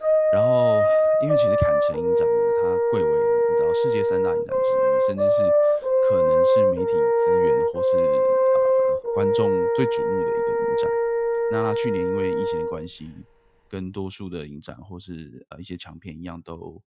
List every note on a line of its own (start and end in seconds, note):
0.00 1.28 D#5
1.28 1.93 D5
1.94 4.49 A#4
4.49 5.14 C5
5.16 5.81 D5
5.82 6.76 C5
6.76 7.73 A#4
7.74 9.03 C5
9.04 12.91 A#4